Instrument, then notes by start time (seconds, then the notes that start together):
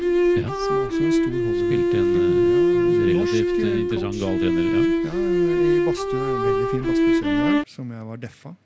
viola
0.00 F4
0.47 G4
0.90 E4
1.31 F4
4.25 E4
5.12 F4
5.96 G4
6.84 E4
7.23 D4